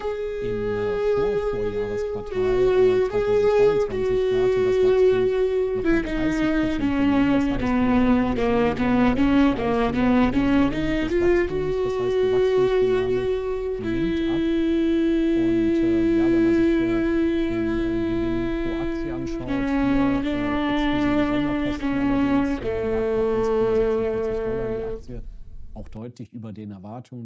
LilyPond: \new Staff \with { instrumentName = "viola" } { \time 4/4 \tempo 4 = 77 gis'2. fis'4 | gis'4 fis'2~ fis'8 e'16 dis'16~ | dis'8. cis'4 b4 ais8 b8 cis'16~ | cis'16 ais8 b8 cis'8 dis'8 f'8 fis'4~ fis'16~ |
fis'4.~ fis'16 e'2~ e'16~ | e'1~ | e'4 cis'4 d'2 | cis'4 a2. | }